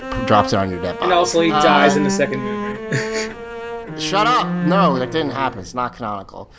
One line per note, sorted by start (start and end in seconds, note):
0.00 0.53 C4
0.53 1.35 A#3
1.35 1.63 G#3
1.65 2.21 G3
2.21 2.75 G#3
2.75 3.31 A3
3.32 3.87 A#3
3.88 4.40 D#3
4.40 4.96 F3
4.99 5.55 A#2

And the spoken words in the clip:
drops it on your dead body. and also he Uh, dies in the second move, right? Shut up! No, that didn't happen. It's not canonical.